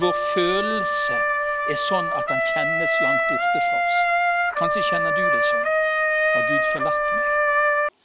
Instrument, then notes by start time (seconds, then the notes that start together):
trumpet
0.00 D5
2.27 E5
3.39 F5
4.55 D5
5.64 D#5
6.79 D5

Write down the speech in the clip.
vår følelse er sånn at han kjennes langt borte fra oss. Kanskje kjenner du det sånn. Har Gud forlatt meg?